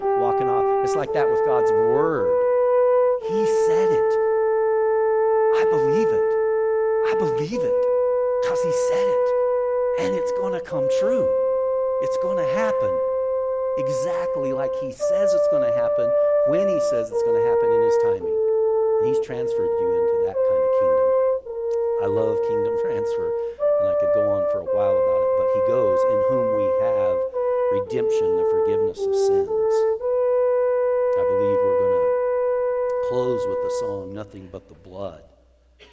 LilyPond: \new Staff \with { instrumentName = "horn" } { \time 4/4 \tempo 4 = 56 g'4 a'4 b'4 a'4~ | a'2. b'4~ | b'2 c''2~ | c''2 d''2 |
ais'4 a'4 ais'4 c''4 | ais'2 d''4 c''4~ | c''4. b'8 a'4 g'8 a'8 | b'1 | }